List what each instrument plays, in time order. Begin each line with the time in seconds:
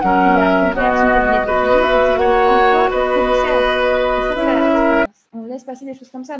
0.00 bassoon F#3, clarinet C#4, oboe A#4, flute F#5
0.36 flute E5
0.72 bassoon B2, clarinet B3, oboe F#4, flute D#5
1.45 bassoon B3, clarinet F#4, oboe B4
1.81 flute E5
2.16 bassoon A#3, oboe C#5, flute F#5
2.90 bassoon B3, oboe B4, flute D#5
4.34 bassoon C#4, clarinet E4, flute E5
4.73 oboe A#4